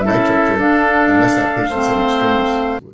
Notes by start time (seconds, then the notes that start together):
0.00 C#4 E4 A4 E5
0.57 D4 F5
1.69 A3 C4 C5